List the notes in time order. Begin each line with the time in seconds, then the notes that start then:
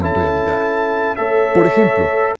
0.00 C#4 E4 A4 A5
1.15 A3 A4 C#5 E5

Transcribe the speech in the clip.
en realidad. Por ejemplo,